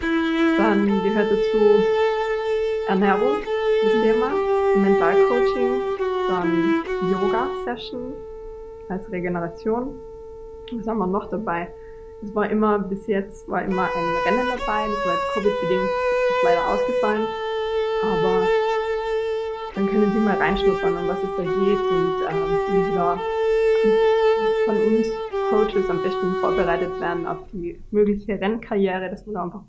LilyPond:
\new Staff \with { instrumentName = "violin" } { \time 4/4 \tempo 4 = 70 e'4 a'2~ a'8 gis'8 | a'4 g'2 fis'8 e'8 | fis'4 a'2.~ | a'1 |
b'4 cis''4 b'2 | a'2. g'4~ | g'4 fis'4 g'4 a'4~ | a'4. g'8 fis'2 | }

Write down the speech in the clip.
Dann gehört dazu Ernährung, das mhm. Thema, Mentalcoaching, dann Yoga-Session als Regeneration. Was haben wir noch dabei? Es war immer, bis jetzt war immer ein Rennen dabei. Das war jetzt Covid-bedingt, ist es leider ausgefallen. Aber dann können Sie mal reinschnuppern, um was es da geht und äh, wie Sie da von uns Coaches am besten vorbereitet werden auf die mögliche Rennkarriere, dass man da einfach